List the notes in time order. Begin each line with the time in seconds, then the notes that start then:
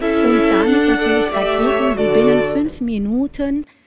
0.00 C#4 E4 A4 E5
0.65 D4 F#5
0.97 A4 D5
1.30 A3 G4 E5
1.64 C#5
1.93 D3 F#4 A4 D5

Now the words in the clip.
und damit natürlich Raketen, die binnen fünf Minuten